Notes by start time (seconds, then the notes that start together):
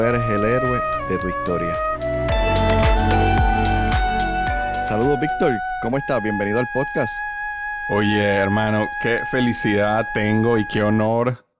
0.00 D#5
0.99 C#5
1.48 D#5
1.98 E5
2.95 F#5
5.91 G#5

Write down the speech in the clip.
eres el héroe de tu historia. Saludos Víctor, ¿cómo estás? Bienvenido al podcast. Oye, hermano, qué felicidad tengo y qué honor